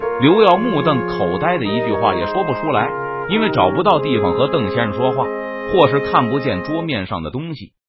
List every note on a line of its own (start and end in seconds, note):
0.00 0.55 A#3
0.00 1.63 F4
0.00 0.52 A#4
0.00 1.64 C#5
0.55 1.66 F3
0.55 1.64 G#4
1.63 2.20 G3
1.63 2.73 D#4
1.63 2.19 A#4
1.63 1.91 D#5
1.91 2.19 C#5
2.20 2.75 G#3
2.20 3.30 G#4
2.20 2.75 C5
2.73 3.30 C#3
2.73 3.28 F4
2.73 3.86 A#4
3.30 3.85 D#3
3.30 3.57 D#4
3.30 3.84 G4
3.57 3.84 C#4
3.84 6.87 G#3
3.84 6.87 C4
3.84 6.87 G#4
3.84 5.21 G#4
5.21 6.86 D#5